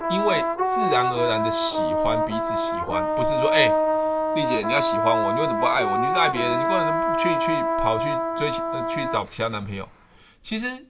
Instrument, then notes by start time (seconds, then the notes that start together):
trombone
0.00 E4
0.57 F#4
1.15 E4
1.72 D#4
2.29 E4
2.90 D#4
4.62 E4
5.78 F#4
6.35 E4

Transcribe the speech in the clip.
因为自然而然的喜欢彼此喜欢，不是说哎，丽姐你要喜欢我，你为什么不爱我？你是爱别人，你为什么不去去跑去追呃去找其他男朋友？其实